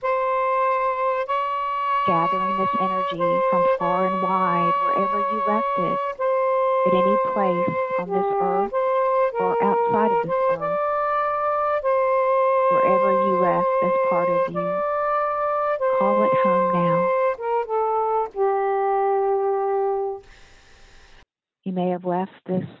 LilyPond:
\new Staff \with { instrumentName = "saxophone" } { \time 4/4 \tempo 4 = 95 c''2 cis''2~ | cis''4 c''4 cis''2~ | cis''4.~ cis''16 c''2~ c''16~ | c''8. g'4 c''4 ais'4~ ais'16~ |
ais'16 c''8 d''2 c''4~ c''16~ | c''2. d''4~ | d''4 c''2~ c''8 ais'8 | a'4 g'2. | }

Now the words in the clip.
Gathering this energy from far and wide, wherever you left it, at any place on this earth or outside of this earth, wherever you left this part of you, call it home now. You may have left this